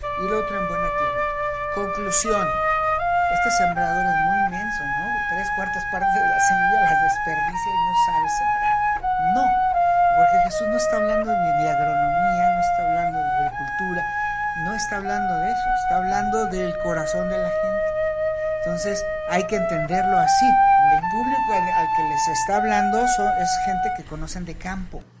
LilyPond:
\new Staff \with { instrumentName = "flute" } { \time 4/4 \tempo 4 = 80 d''2. dis''4 | f''4 g''4 gis''2 | g''4. gis''8 ais''4 gis''4 | fis''4 f''4 dis''4 f''4~ |
f''4. fis''8 gis''2 | fis''2 dis''2~ | dis''2 e''8 fis''8 g''4 | a''2 fis''2 | }